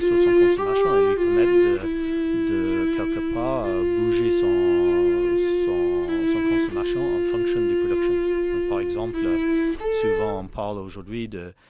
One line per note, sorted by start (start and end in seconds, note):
0.00 0.56 F4
0.56 1.16 G4
1.16 1.78 F4
1.82 3.63 E4
3.63 6.08 F4
6.08 6.69 E4
6.71 9.13 F4
9.13 9.75 E4
9.80 10.41 A4